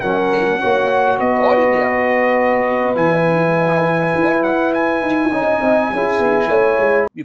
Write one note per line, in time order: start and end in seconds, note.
0.00 0.62 F#3
0.00 0.61 C#4
0.00 0.60 A#4
0.00 1.18 F#5
0.60 1.20 A#3
0.60 2.94 F#4
0.60 1.18 C#5
1.18 2.95 B3
1.18 5.30 B4
1.18 2.96 D#5
2.94 4.13 E3
2.94 5.30 E4
2.94 4.43 G#5
4.15 5.02 E4
4.43 4.72 F#5
4.73 7.08 G#5
5.02 5.30 D#4
5.30 5.60 C#4
5.30 5.93 D#4
5.30 5.90 D#5
5.61 5.90 C4
5.92 6.19 C#4
5.92 7.08 E4
5.92 6.47 G#4
6.19 6.48 B3
6.47 6.78 A3
6.47 7.06 C#5
6.78 7.07 G#3